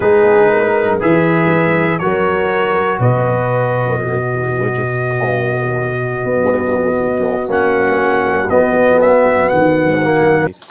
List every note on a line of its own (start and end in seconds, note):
0.00 1.00 G#3
0.00 1.00 D#4
0.00 0.50 G#4
0.00 0.98 B4
0.50 1.00 A#4
1.00 2.00 E3
1.00 2.00 G#4
1.00 2.00 B4
1.00 1.99 E5
1.99 2.99 F#3
1.99 4.00 F#4
1.99 2.99 A#4
1.99 2.99 C#5
2.99 6.24 B2
2.99 3.99 B4
2.99 7.50 D#5
4.00 7.48 B3
4.00 10.47 F#4
6.24 7.48 B3
7.48 8.48 A#3
7.48 8.48 C#4
7.48 8.49 F#5
8.49 9.49 B3
8.49 10.00 B3
8.49 8.99 D#5
9.01 9.49 E5
9.49 10.47 D#3
9.49 10.47 F#5
10.01 10.47 A#3